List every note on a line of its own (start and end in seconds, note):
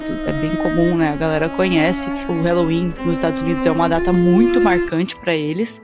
0.00 0.97 D#4
0.97 2.94 C#4
2.96 3.95 C4
3.96 4.90 F4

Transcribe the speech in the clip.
é bem comum, né? A galera conhece o Halloween nos Estados Unidos é uma data muito marcante para eles.